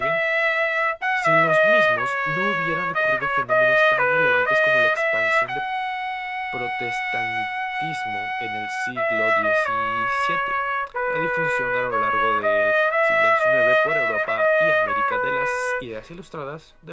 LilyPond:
\new Staff \with { instrumentName = "trumpet" } { \time 4/4 \tempo 4 = 121 e''2 fis''8 e''8 dis''4 | cis''2 dis''8 cis''8 dis''4 | b'4 dis''4 e''4 fis''4~ | fis''1~ |
fis''2 e''4 dis''8 cis''8~ | cis''2 b'2 | cis''4 dis''4 e''4 dis''4 | e''8 dis''16 e''16 dis''4 cis''8 b'4. | }